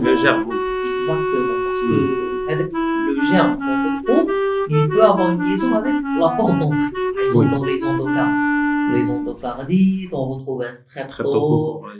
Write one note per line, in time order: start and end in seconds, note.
0.00 0.44 E4
0.47 2.69 F#4
2.70 3.14 E4
3.14 3.56 D4
3.56 4.01 C#4
4.03 4.24 F#4
4.24 4.69 G4
4.69 4.88 A4
4.88 5.10 F#4
5.14 5.35 E4
5.35 5.56 D4
5.56 5.79 E4
5.80 6.01 D4
6.01 6.23 C#4
6.23 6.43 B3
6.43 6.65 C#4
6.67 6.89 D4
6.91 7.13 F#4
7.14 7.36 G4
7.37 7.59 C#4
7.60 7.78 F#4
7.78 8.00 E4
8.02 9.35 D4